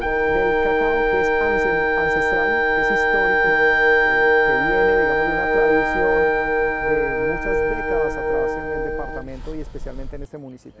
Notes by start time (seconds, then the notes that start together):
0.00 D#4 A#4 G5
3.46 D#3